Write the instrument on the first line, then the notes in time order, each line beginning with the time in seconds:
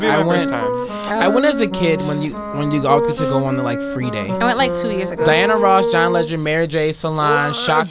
bassoon
0.00 D#4
0.28 C#4
0.57 B3
0.87 G#3
1.14 C#4
1.70 F#3
2.31 G#3
2.86 A#3
3.16 C4
3.44 C#4
4.00 G#3
4.26 F#3
4.58 F3
5.16 A#3